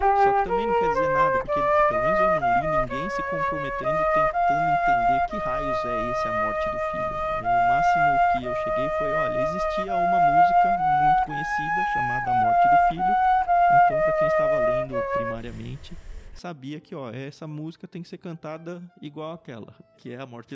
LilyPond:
\new Staff \with { instrumentName = "flute" } { \time 4/4 \tempo 4 = 125 g'4 ais'4 c''4 d''4 | dis''4 f''8 dis''8 cis''2 | dis''4 f''2 dis''4~ | dis''2.~ dis''8 f''8~ |
f''4. dis''2~ dis''8~ | dis''8 f''2 fis''4 gis''8~ | gis''4. fis''8 f''4 fis''4 | f''4 dis''2 cis''4 | }